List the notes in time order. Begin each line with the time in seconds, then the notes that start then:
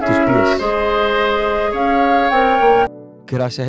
0.00 C#4 E4 G#4 E5
0.26 F#4 A#4
0.58 G#3 G#4 C5 D#5
1.71 C#4 C#5 F5
2.29 C4 A#4 G5
2.60 A#3